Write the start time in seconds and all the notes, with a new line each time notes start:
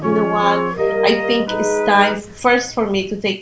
0.00 F3 C#4 G#4 C#5
0.37 C4
0.72 G3 A#3 A#4 D#5
1.46 G#3 D#4 G#4 B4